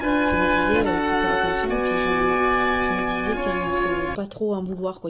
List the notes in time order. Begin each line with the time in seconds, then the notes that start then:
0.00 D4 F4 B4 G#5
0.84 F#4 A4 F#5
1.26 C#4
1.67 B3 D5 G#5
3.33 C#4 F4 C#5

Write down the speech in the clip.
je me disais, euh, il faut faire attention, puis je me, je me disais, tiens, il faut pas trop en vouloir, quoi.